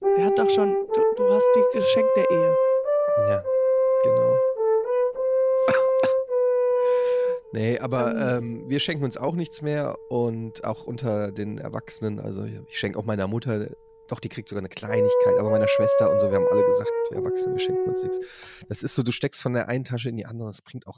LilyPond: \new Staff \with { instrumentName = "horn" } { \time 4/4 \tempo 4 = 105 g'4. a'8 b'4 c''4~ | c''4 d''4 c''2 | a'8 b'8 c''2 b'4~ | b'4 a'2.~ |
a'1~ | a'1~ | a'2 b'4 cis''4~ | cis''8 b'4 ais'8 fis'2 | }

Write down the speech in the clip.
Der hat doch schon, du, du hast die Geschenk der Ehe. Ja, genau. nee, aber ähm, wir schenken uns auch nichts mehr und auch unter den Erwachsenen, also ich schenke auch meiner Mutter, doch, die kriegt sogar eine Kleinigkeit, aber meiner Schwester und so, wir haben alle gesagt, wir Erwachsene, wir schenken uns nichts. Das ist so, du steckst von der einen Tasche in die andere, das bringt auch